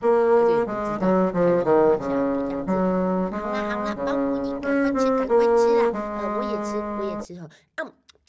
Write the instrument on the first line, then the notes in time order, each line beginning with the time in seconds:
bassoon
0.01 A#3
0.66 G#3
1.00 F#3
1.33 F3
1.64 D#3
1.98 C#3
2.66 F#3
3.30 G#3
3.95 C#3
4.61 C#4
4.93 C4
5.28 A#3
5.92 G#3